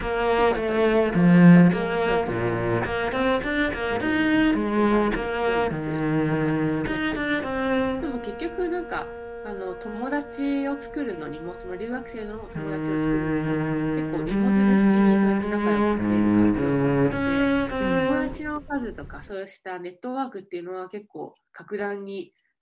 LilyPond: \new Staff \with { instrumentName = "cello" } { \time 4/4 \tempo 4 = 105 ais4 a4 f4 ais4 | ais,4 ais8 c'8 d'8 ais8 dis'4 | gis4 ais4 dis2 | dis'8 d'8 c'4 ais2~ |
ais1~ | ais2 dis2~ | dis4 g2 gis4 | gis,4 cis4 cis'4 c'4 | }